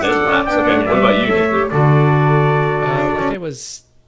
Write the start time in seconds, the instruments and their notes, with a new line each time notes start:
0.00 double bass D4, clarinet A4, flute D5, trumpet F#5
0.27 double bass C#4
0.45 double bass B3, clarinet D4, trumpet G5
0.64 double bass A3, trumpet F#5
0.85 double bass G3, clarinet B4, trumpet E5
1.26 double bass A3, clarinet A4, flute C#5
1.50 clarinet G4
1.69 double bass D3, clarinet F#4, flute A4, trumpet D5
2.96 double bass D4
3.17 double bass C#4